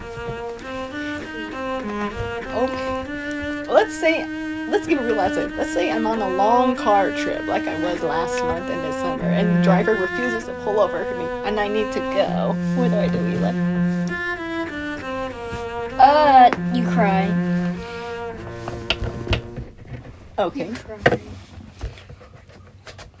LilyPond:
\new Staff \with { instrumentName = "cello" } { \time 4/4 \tempo 4 = 98 ais4 c'8 d'8 dis'8 c'8 gis8 ais8 | c'4 d'4 dis'2 | d'4 dis'4 c'4 d'4 | dis'4 b4 c'4 f4 |
f'4 b2 c'4 | f2. f'8 e'8 | d'8 c'8 ais4 c'4 f4~ | f4 ais4 ais,2 | }